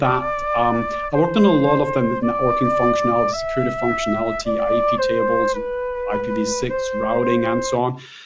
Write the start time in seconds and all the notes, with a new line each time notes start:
0.01 D5
1.13 C5
2.22 D5
3.32 E5
4.44 D5
4.97 C5
5.53 B4
6.68 C5